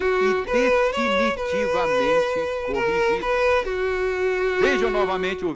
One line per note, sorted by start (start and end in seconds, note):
0.00 0.45 F#4
0.47 0.92 B4
0.92 1.36 C#5
1.36 2.73 B4
2.73 3.19 A#4
3.21 3.65 B4
3.65 5.48 F#4